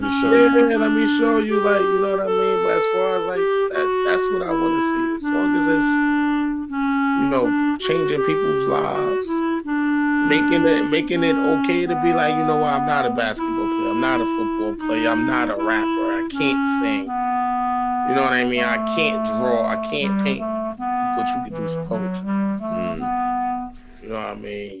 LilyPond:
\new Staff \with { instrumentName = "clarinet" } { \time 4/4 \tempo 4 = 81 cis'4 d'4 g'4 a'4~ | a'8 g'8 fis'4 e'4 d'4~ | d'4 cis'4 d'8 fis'8 g'4 | fis'8 e'8 d'2 cis'4 |
b2 e'2 | dis'4 e'4 cis'4 b4~ | b4 a2 g8 a8 | b4 e8 fis8 g8 a8 b4 | }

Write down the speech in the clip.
me show yeah, you. Yeah, let me show you. Like, you know what I mean. But as far as like that, that's what I want to see. As long as it's, you know, changing people's lives, making it making it okay to be like, you know what, I'm not a basketball player. I'm not a football player. I'm not a rapper. I can't sing. You know what I mean? I can't draw. I can't paint. But you could do some poetry. Mm, You know what I mean?